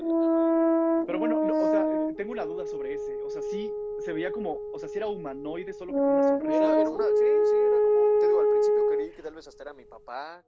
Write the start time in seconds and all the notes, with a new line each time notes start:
0.00 E4
1.09 D#4
2.15 G#4
5.88 C#4
6.38 D#4
6.94 G#4